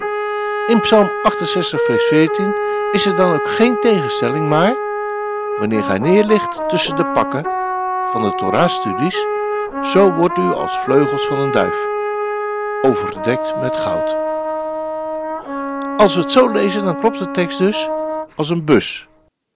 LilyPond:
\new Staff \with { instrumentName = "trombone" } { \time 4/4 \tempo 4 = 105 gis'2. ais'4 | gis'1~ | gis'2 cis'8 dis'8 f'8 dis'8 | cis'4 fis'2. |
gis'4 cis'4 f'8 fis'8 gis'4~ | gis'2. dis'4~ | dis'2. cis'4~ | cis'2. dis'4 | }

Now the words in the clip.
In Psalm 68, vers 14 is er dan ook geen tegenstelling, maar wanneer gij neerligt tussen de pakken van de Torah-studies, zo wordt u als vleugels van een duif, overdekt met goud. Als we het zo lezen, dan klopt de tekst dus als een bus.